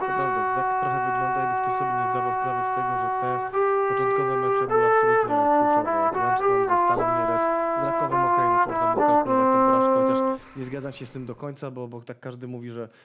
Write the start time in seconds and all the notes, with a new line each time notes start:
0.00 F#4
3.52 G4
4.69 A4
5.27 D4
5.84 E4
6.13 F#4
6.40 G4
6.68 F4
6.98 E4
8.11 F4
8.68 E4
8.98 D4
9.25 C4